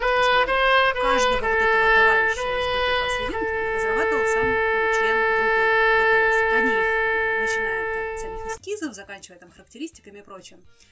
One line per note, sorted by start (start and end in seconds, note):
0.00 0.46 B4
0.46 0.94 C5
0.94 1.42 B4
1.42 2.36 A4
2.36 3.31 B4
3.32 8.56 A4